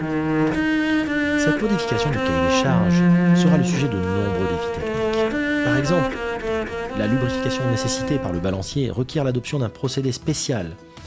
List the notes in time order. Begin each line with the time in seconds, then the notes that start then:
0.00 D#3
0.54 D#4
1.06 D4
1.60 A#3
2.14 C4
2.66 F3
3.78 A#3
4.81 A3
5.31 D4
5.84 C4
6.13 A#3
6.41 A3
6.67 A#3
6.89 C4